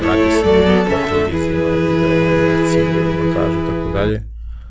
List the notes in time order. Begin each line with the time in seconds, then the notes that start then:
0.00 A3 E4 A4 C#5
0.42 F#3 A3 D5
0.65 B3
0.87 C#3 C#4 E5
1.07 D3 A3
1.29 E3 E4 G#4 B4